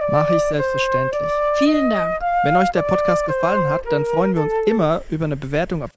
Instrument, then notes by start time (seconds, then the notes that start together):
flute
0.00 D5
0.57 C5
1.11 D5
1.65 D#5
2.20 F5
2.74 D5
3.28 C5
3.85 A#4
4.34 A4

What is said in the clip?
Mache ich selbstverständlich. Vielen Dank. Wenn euch der Podcast gefallen hat, dann freuen wir uns immer über eine Bewertung auf